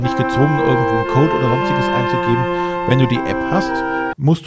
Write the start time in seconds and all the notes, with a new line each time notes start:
0.00 C4 E4 C5 G5
0.56 A#3
1.02 A3 F4
1.08 A5
1.58 G3
2.09 F3
3.10 C3 E4 G5
3.66 A#4